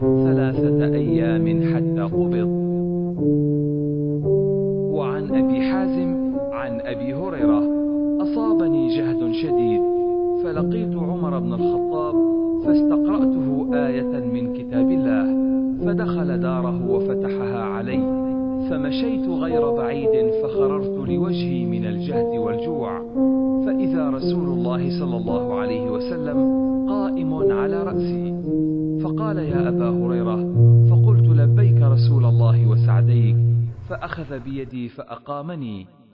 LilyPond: \new Staff \with { instrumentName = "tuba" } { \time 4/4 \tempo 4 = 57 c8 d8 e4 f4 d4 | g4 c'4 cis'4 d'4 | e'4 f'4 f4 f'8 e'8 | d'8 c'8 b4 c'4 f4 |
g4 c'4. ais8 a8 g8 | f4 ais4 c'4 f4 | b4 c'4 g8 f8 dis4 | f4 ais,2. | }